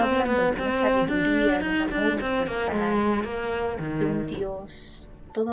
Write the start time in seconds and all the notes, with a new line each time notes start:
0.00 C4
0.26 B3
0.58 C4
1.08 D4
1.60 D#4
1.91 D4
2.20 C4
2.47 A#3
2.71 G#3
3.24 A#3
3.79 D#3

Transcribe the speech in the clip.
hablando de una sabiduría, de un amor universal, de un Dios todo